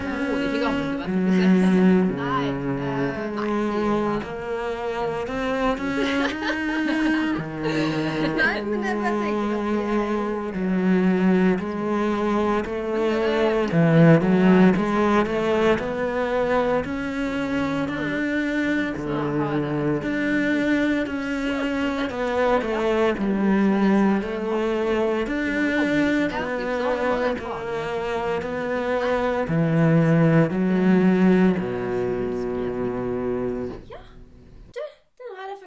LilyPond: \new Staff \with { instrumentName = "cello" } { \time 4/4 \tempo 4 = 57 cis'4 fis4 cis4 gis4 | ais4 c'8 cis'8 dis'4 dis4 | gis2 fis4 gis4 | a4 e8 fis8 gis8 a8 b4 |
cis'4 d'4 d4 d'4 | cis'4 b8 a8 g4 a4 | d'4 b4 ais4 b4 | e4 fis4 b,2 | }